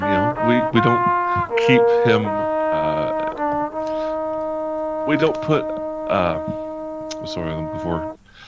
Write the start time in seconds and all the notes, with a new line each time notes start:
0.00 D4
0.36 D#4
0.75 F4
1.49 A#3
2.24 D#4
3.35 D4
3.71 D#4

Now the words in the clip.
You know, we we don't keep him. Uh, we don't put. Uh, I'm looking for?